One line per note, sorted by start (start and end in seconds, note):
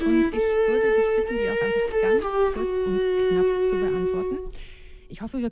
0.00 0.32 E4
0.32 1.27 A4
1.27 1.91 A#4
1.91 2.22 A4
2.22 2.54 G4
2.55 4.47 F#4